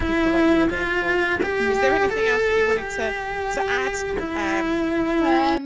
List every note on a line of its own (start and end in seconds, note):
0.00 0.68 E4
0.70 1.40 F4
1.42 2.09 G4
2.09 2.77 A4
2.77 4.16 G4
4.19 5.58 E4